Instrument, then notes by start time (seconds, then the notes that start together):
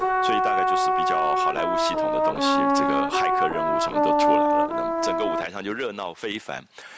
trombone
0.00 F#4
1.55 E4
1.94 D#4
2.34 C#4
3.12 F#4
3.51 E4
3.91 D4
4.69 E4